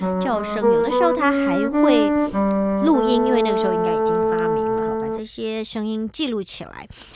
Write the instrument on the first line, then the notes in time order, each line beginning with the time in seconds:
bassoon
0.00 F#3
0.30 G#3
0.60 A#3
0.88 B3
1.17 C#4
1.71 D4
2.32 G3
2.92 A3